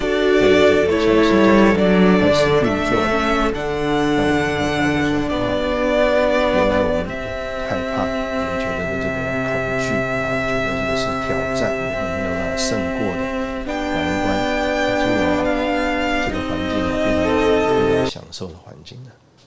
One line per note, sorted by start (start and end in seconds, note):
0.00 0.86 D4
0.00 0.88 F#4
0.00 5.28 A4
0.00 0.88 D5
0.86 1.30 A3
0.86 1.76 E4
0.86 1.77 C#5
1.31 1.75 G3
1.76 2.20 F#3
1.76 3.08 D4
1.76 2.63 D5
2.22 2.63 D3
2.63 3.51 A3
2.63 3.51 E5
3.09 3.53 C#4
3.54 5.30 D3
3.54 7.04 D4
3.54 5.28 F#5
5.28 7.05 B3
5.28 17.19 G4
5.28 7.05 D5
7.04 13.65 C4
7.04 8.81 C4
7.04 13.67 E5
8.83 11.92 C3
11.92 13.66 C4
13.65 16.31 B3
13.65 16.28 D4
13.65 15.44 G5
15.44 16.32 F5
16.28 17.65 C4
16.28 18.05 D#4
16.28 18.09 D#5
17.23 18.09 A4
17.65 18.09 C3